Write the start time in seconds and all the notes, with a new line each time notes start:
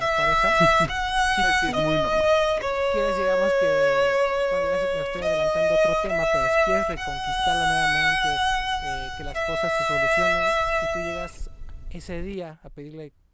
0.00 E5
0.89 F#5
1.73 D#5
2.61 C#5
5.22 D#5
6.09 E5
6.96 F#5
9.34 E5